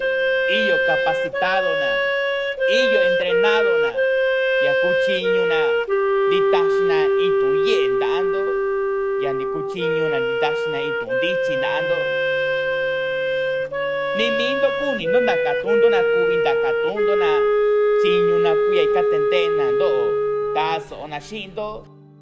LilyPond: \new Staff \with { instrumentName = "clarinet" } { \time 4/4 \tempo 4 = 92 c''2 cis''2 | c''4 ais'4 c''2 | ais'4 g'2.~ | g'2. ais'4~ |
ais'4 c''2.~ | c''4 cis''2 b'4 | ais'2 gis'2~ | gis'1 | }